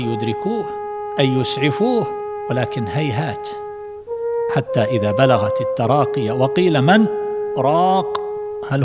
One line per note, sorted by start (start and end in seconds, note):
0.00 4.05 G#4
4.07 4.65 A#4
4.66 5.82 C5
5.82 8.73 G#4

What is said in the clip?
يدركوه أن يسعفوه ولكن هيهات. حتى إذا بلغت التراقي وقيل من؟ راق. هل